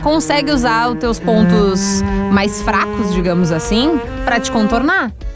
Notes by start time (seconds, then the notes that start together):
0.00 D#3
1.23 F3
1.63 G3
2.43 G#3
3.28 A#3
4.07 C4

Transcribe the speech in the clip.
consegue usar os teus pontos mais fracos, digamos assim, pra te contornar.